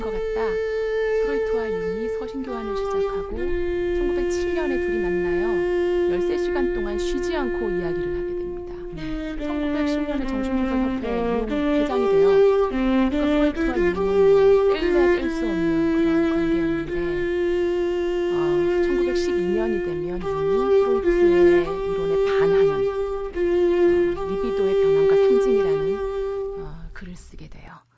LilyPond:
\new Staff \with { instrumentName = "viola" } { \time 4/4 \tempo 4 = 72 a'2. g'4 | f'1~ | f'2~ f'8. dis'8 d'8.~ | d'16 c'4 ais8 d'8 g'4 c'8 d'16~ |
d'16 e'16 f'16 g'4 f'8 e'4.~ e'16~ | e'16 f'2.~ f'8.~ | f'16 g'4 f'8. g'2 | f'4 g'2. | }